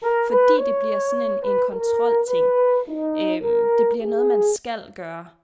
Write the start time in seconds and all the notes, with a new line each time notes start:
0.02 A#4
0.29 B4
0.57 C#5
1.42 B4
1.71 A#4
2.27 B4
2.87 D#4
3.40 A#4
3.99 G#4